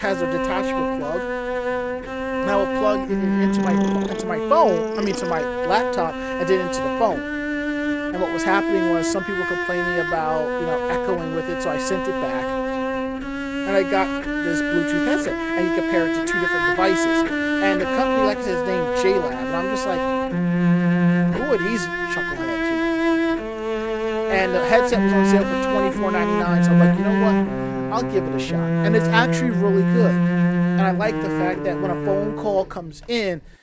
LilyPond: \new Staff \with { instrumentName = "cello" } { \time 4/4 \tempo 4 = 59 c'4 b4 c'4 g4 | a4 b4 c'4 d'4 | e'4 f'4 b4 c'4~ | c'4 cis'4 d'4 e'4 |
f'8 e'8 d'8 c'8 b4 c'4 | f4 f'4 e'4 a4 | b8 g8 c'8 gis8 f8 g8 c4 | e4 f4. dis8 d4 | }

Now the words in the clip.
has a detachable plug. And I will plug it into my into my phone. I mean, to my laptop, and then into the phone. And what was happening was some people were complaining about you know echoing with it, so I sent it back, and I got this Bluetooth headset, and you compare it to two different devices. And the company, like I said, is named JLab, and I'm just like, who are these chuckleheads, you know? And the headset was on sale for twenty four ninety nine, so I'm like, you know what? I'll give it a shot. And it's actually really good. And I like the fact that when a phone call comes in,